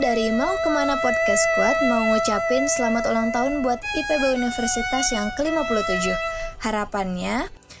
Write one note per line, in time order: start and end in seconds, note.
0.00 3.82 E5
3.82 4.35 G#5
4.35 5.44 F#5
5.45 6.55 E5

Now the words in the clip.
dari Mau Ke mana Podcast Squad mau ngucapin selamat ulang tahun buat IPB Universitas yang ke-57. Harapannya,